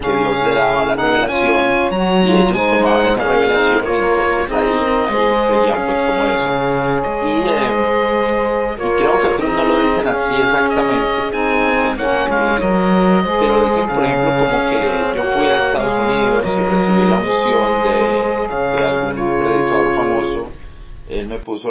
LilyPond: <<
  \new Staff \with { instrumentName = "oboe" } { \time 4/4 \tempo 4 = 94 f''4. fis''8 gis''4 ais''4 | gis''8 fis''8 f''4 cis''4 dis''4~ | dis''4 f''2 dis''4~ | dis''4.~ dis''16 cis''4 dis''4 f''16~ |
f''8. dis''4 gis''4 fis''8 f''8 dis''16~ | dis''4.~ dis''16 f''2 fis''16~ | fis''8. f''4 dis''2~ dis''16~ | dis''4 f''4 cis''2 | }
  \new Staff \with { instrumentName = "horn" } { \time 4/4 gis'2 cis''2 | c''4 gis'4 ais'4 gis'8 ais'8 | c''4 cis''2. | c''4.~ c''16 ais'4 gis'4~ gis'16~ |
gis'2~ gis'8. cis''4~ cis''16~ | cis''8. c''4 cis''2~ cis''16~ | cis''2. c''4~ | c''4 cis''4 gis'2 | }
  \new Staff \with { instrumentName = "saxophone" } { \time 4/4 cis'4. dis'8 f'4 fis'8 f'8 | dis'4 cis'8 dis'8 f'4 dis'4 | gis'1~ | gis'4.~ gis'16 f'4 dis'4 cis'16~ |
cis'4.~ cis'16 dis'4 cis'4 ais'16~ | ais'8. gis'2. fis'16~ | fis'8. gis'4 ais'4~ ais'16 gis'4~ | gis'2 f'2 | }
  \new Staff \with { instrumentName = "cello" } { \time 4/4 cis2 cis'4 fis4 | gis4 cis'8 c'8 ais4 c'4 | gis4 cis'4 cis4 gis4~ | gis4.~ gis16 ais4 c'4 cis'16~ |
cis'4.~ cis'16 c'4 ais8 gis8 fis16~ | fis8. gis4 cis4 cis'8 c'8 ais16~ | ais8. gis4 fis4~ fis16 gis4~ | gis4 cis2. | }
>>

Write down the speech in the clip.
que Dios le daba la revelación y ellos tomaban esa revelación y entonces ahí, ahí seguían pues como eso. Y, em, y creo que otros no lo dicen así exactamente, como esa iglesia que yo les digo, pero dicen, por ejemplo, como que yo fui a Estados Unidos y recibí la unción de, de algún predicador famoso, él me puso